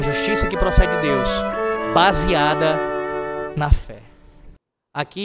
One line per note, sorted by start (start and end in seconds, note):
0.00 0.51 C#4
0.00 0.50 A4
0.00 0.51 E5
0.00 0.51 A5
0.51 0.76 B3
0.51 1.51 B4
0.51 1.27 D5
0.51 0.76 G5
0.76 1.03 A3
0.76 1.02 F#5
1.03 1.54 G3
1.03 1.77 E5
1.27 1.40 C#5
1.40 1.51 B4
1.51 2.04 A3
1.51 1.75 A4
1.51 2.01 C#5
1.75 2.01 E4
1.75 3.54 D5
2.03 3.57 D3
2.03 3.57 F#4
2.03 3.54 A4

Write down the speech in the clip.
justiça que procede de Deus, baseada na fé. Aqui